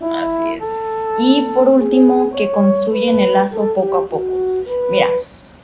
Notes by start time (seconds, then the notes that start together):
0.00 E4
0.59 A4
1.76 G#4
2.31 C#5
2.91 B4
3.51 A4
3.78 G4
4.10 F#4
4.66 B4